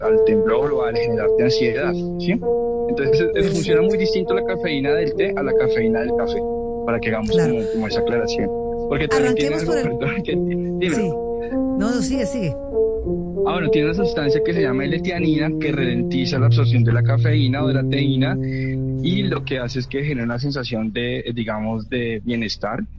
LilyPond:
\new Staff \with { instrumentName = "tuba" } { \time 4/4 \tempo 4 = 99 a4. ais8 a4 f4 | ais4 a8 g8 a4 ais4 | a8 g8 a4 ais2 | a4 ais2 a4 |
ais4 f4 ais4 c'4 | cis'4 a8 f8 g8 a8 ais8 a8 | g8 f8 dis4 f4 ais,4~ | ais,4 c2. | }